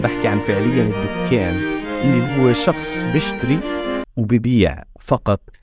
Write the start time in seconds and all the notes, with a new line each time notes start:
0.00 A#2 D4 F4 A#4
0.46 D#3 D#4 G4
0.69 F3 G#4
0.89 G3 A#3 A#4 D#5
1.13 F3
1.36 D#3 D#4 G5
1.59 G4
1.79 G#3 C5 F5
2.01 F3
2.27 A#3 D4 A#4
2.66 D#3 D#4 G5
2.94 F3
3.14 G3 A#3
3.39 G#3 C4
3.60 A#3 D4 F4 D5
3.83 G#3 C4